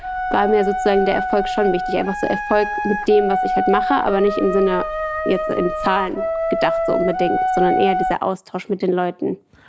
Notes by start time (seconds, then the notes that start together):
0.00 F#5
2.03 G#5
3.07 F#5
4.04 D#5
6.13 E5
7.12 F#5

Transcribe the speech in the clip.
war mir sozusagen der Erfolg schon wichtig. Einfach so Erfolg mit dem, was ich halt mache, aber nicht im Sinne jetzt in Zahlen gedacht so unbedingt, sondern eher dieser Austausch mit den Leuten.